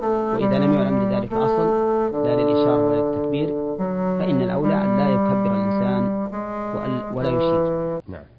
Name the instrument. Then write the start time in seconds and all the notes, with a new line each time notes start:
bassoon
0.00 A3
0.39 G3
1.29 A3
2.10 D3
3.77 F#3
4.61 G3
6.30 G#3
7.19 E3